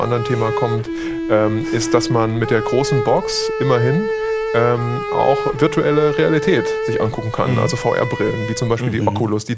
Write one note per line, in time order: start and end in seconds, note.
0.00 0.79 G#4
0.85 2.42 E4
2.42 3.18 G#4
3.18 4.75 A4
4.75 5.54 G#4
5.56 7.13 A4
7.14 8.72 B4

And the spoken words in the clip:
anderen Thema kommt, ähm, ist, dass man mit der großen Box immerhin ähm, auch virtuelle Realität sich angucken kann, also VR-Brillen, wie zum Beispiel die Oculus, die